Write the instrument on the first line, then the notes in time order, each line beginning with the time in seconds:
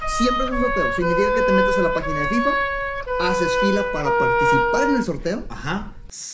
oboe
0.00 D#5
0.50 C#5
1.00 B4
2.01 C#5
3.06 B4
4.04 A#4